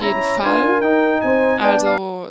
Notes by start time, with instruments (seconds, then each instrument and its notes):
0.00 tuba C#4, trombone E4, horn C#5, trumpet A#5
0.42 tuba D4, trombone F4, horn B4, trumpet G#5
0.60 horn A#4
0.80 tuba D#4, trombone D#4, trumpet G5
1.21 tuba C4, horn C5, trumpet G#5
1.60 tuba B3, trombone D4, horn D5, trumpet G5
1.84 trumpet F5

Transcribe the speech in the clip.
jeden Fall. Also